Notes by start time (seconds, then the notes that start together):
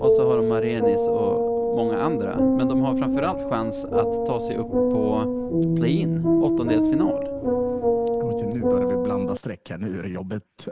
0.00 A3
0.79 A#3
2.36 C4
3.12 C#4
3.91 A#3
4.72 B3
5.50 E3
6.23 E4
6.66 D#4
7.03 C#4
7.45 B3
7.81 A#3
8.62 B3